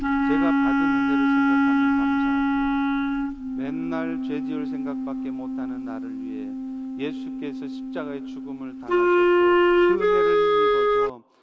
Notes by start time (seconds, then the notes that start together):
0.00 C#4
3.32 C4
8.88 F4
9.98 G#4